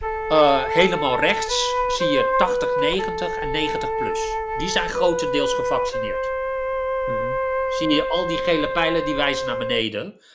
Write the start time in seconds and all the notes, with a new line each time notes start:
0.01 A4
1.48 B4
1.99 C5
2.45 B4
2.97 A4
4.92 B4
5.91 C5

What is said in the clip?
Uh, helemaal rechts zie je 80, 90 en 90 plus. Die zijn grotendeels gevaccineerd. Mm -hmm. Zie je al die gele pijlen die wijzen naar beneden.